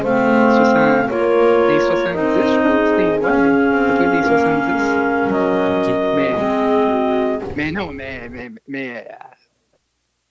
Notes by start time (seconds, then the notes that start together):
0.00 A3 C4 C5 F5
1.09 A#3 F4 A#4 C#5
2.13 C4 D#4 D#5
2.65 G#4
3.19 C#4 F5
3.71 C4
4.26 A#3 A#4
4.78 G#3
5.27 F#3 D#5
6.36 G#3 C4 G#4
6.87 F#4